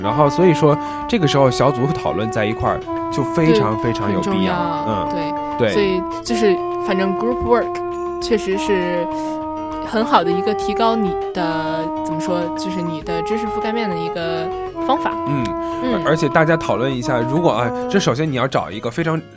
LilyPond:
\new Staff \with { instrumentName = "saxophone" } { \time 4/4 \tempo 4 = 106 d'2 fis'2~ | fis'4 e'2. | d'2 e'4 f'4~ | f'2. dis'4~ |
dis'4. d'8 g'2 | dis'2. gis'4~ | gis'4 fis'4 e'2~ | e'2 dis'4 b4 | }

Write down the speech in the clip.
然后所以说，这个时候小组讨论在一块儿 就非常非常有必重要嗯，对对，所以就是反正 group work 确实是很好的一个提高你的怎么说，就是你的知识覆盖面的一个方法。嗯，嗯而而且大家讨论一下，如果啊，这首先你要找一个非常。